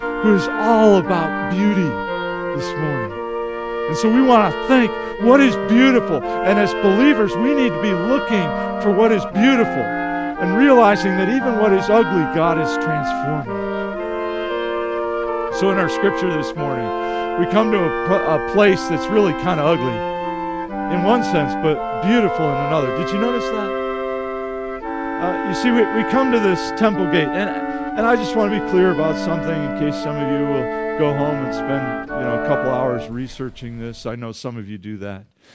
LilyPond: <<
  \new Staff \with { instrumentName = "flute" } { \time 4/4 \tempo 4 = 58 ais'2 c''4 d''4~ | d''4 dis''4 f''8 dis''8 d''4 | dis''4 f''4 g''2 | f''4 dis''4 d''4 c''4 |
f''4 g''2 a''4 | g''4 f''4 e''2 | g''2 fis''2 | e''2. d''4 | }
  \new Staff \with { instrumentName = "oboe" } { \time 4/4 f'4 g'8 ais'4 a'8 ais'4~ | ais'2 c''4 ais'4~ | ais'4 gis'4 g'8 gis'8 ais'4 | f'4 ais'8 c''4 ais'16 a'16 g'4 |
c''4 d''4 c''2 | b'4 c''2. | a'2. b'4~ | b'4 a'4. g'8 fis'4 | }
  \new Staff \with { instrumentName = "clarinet" } { \time 4/4 d'2 f'2~ | f'4 g'4 f'2 | ais4 c'8 d'8 dis'4 ais8 c'8 | d'8 c'8 g'8 f'4. e'4 |
f'2 e'4 f'8 e'8 | d'4 a'4 g'2 | e'2 d'2~ | d'2 cis'4 a4 | }
  \new Staff \with { instrumentName = "bassoon" } { \time 4/4 ais8 a8 g4 f4 ais4 | a4 g4 a4 ais8 gis8 | g4 f4 dis8 f8 g8 gis8 | ais8 gis8 g8 a8 ais2 |
a4 ais4 c'4 f4 | g4 a8 b8 c'2 | cis'2 d'8 cis'8 b8 a8 | g4 a4 a,4 d4 | }
>>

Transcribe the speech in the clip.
who is all about beauty this morning. And so we want to think what is beautiful. And as believers, we need to be looking for what is beautiful and realizing that even what is ugly, God is transforming. So in our scripture this morning, we come to a, a place that's really kind of ugly in one sense, but beautiful in another. Did you notice that? Uh, you see, we, we come to this temple gate, and, and I just want to be clear about something in case some of you will go home and spend you know, a couple hours researching this. I know some of you do that.